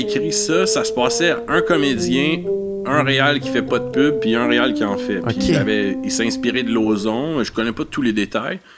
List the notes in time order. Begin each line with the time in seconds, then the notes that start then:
0.00 G#3
0.49 A3
0.98 A#3
1.49 A3
1.71 G3
1.95 F3
2.43 G3
2.92 C3
3.41 C4
3.67 B3
3.92 A3
4.41 D4
4.87 B3
5.35 C4
6.82 G#3